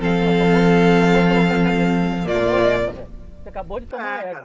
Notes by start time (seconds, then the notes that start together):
0.00 F3 C4 A4 F5
2.24 A#2 A#3 F4 D5